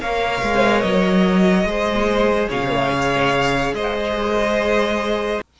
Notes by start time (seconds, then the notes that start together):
0.00 A#3 A#4 C#5 F5
0.42 G#3
0.81 F#3 D#5
1.64 G#3 G#4 C5
2.49 C#3 C#5 F5
3.73 G#3 C5 D#5